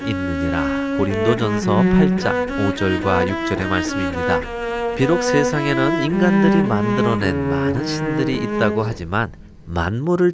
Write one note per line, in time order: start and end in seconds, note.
0.00 1.09 C#4
1.09 1.37 A3
1.40 1.62 G#3
1.62 2.17 F#3
2.21 2.48 B3
2.48 2.76 C#4
2.76 3.02 D#4
3.02 3.28 B3
3.28 3.56 E4
3.62 3.88 D#4
3.88 4.13 C#4
4.13 4.41 B3
4.43 4.99 A#3
4.99 5.52 B3
5.52 6.08 E4
6.12 6.64 G3
6.64 7.20 G#3
7.22 7.75 C#3
7.75 8.31 D#3
8.34 8.89 G#3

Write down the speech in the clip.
있느니라. 고린도전서 8장 5절과 6절의 말씀입니다. 비록 세상에는 인간들이 만들어낸 많은 신들이 있다고 하지만 만물을